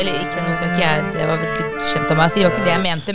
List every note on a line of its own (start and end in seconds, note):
0.00 0.32 D3
0.00 2.54 A4
0.00 1.13 D5
0.00 1.13 F5
0.32 0.59 E3
0.59 0.86 F3
0.86 1.15 G3
1.13 1.72 A3
1.13 1.71 C#5
1.13 1.69 E5
1.71 2.27 D4
1.71 2.27 D5
1.71 2.30 F5
2.27 2.83 A3
2.27 2.83 C5
2.27 2.83 E5
2.54 2.83 G4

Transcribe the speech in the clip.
Eller ikke, nå skal ikke jeg, Det var litt slemt av meg å si, det var ikke det jeg mente.